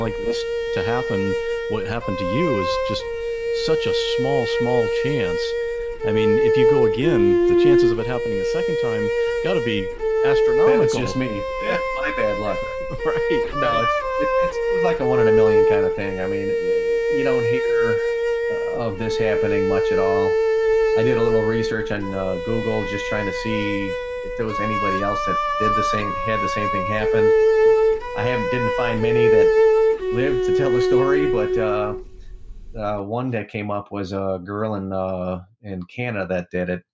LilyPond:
\new Staff \with { instrumentName = "viola" } { \time 4/4 \tempo 4 = 60 ais'2 c''4 ais'4~ | ais'2 a'4 f'4 | ais'2 a'4 c''4~ | c''4 ais'8 d''8 c''8 ais'8 a'4 |
ais'2. a'4~ | a'2 b'2~ | b'8 cis''8 d''4 cis''4 a'4 | b'4 a'4 fis'2 | }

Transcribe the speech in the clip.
like this to happen, what happened to you is just such a small small chance. I mean, if you go again, the chances of it happening a second time got to be astronomical. that's just me It's my bad luck right? no right. it's, it's it's it was like a one in a million kind of thing i mean you don't hear of this happening much at all. I did a little research on uh, google just trying to see if there was anybody else that did the same had the same thing happened. I have didn't find many that lived to tell the story but uh, uh, one that came up was a girl in uh, in canada that did it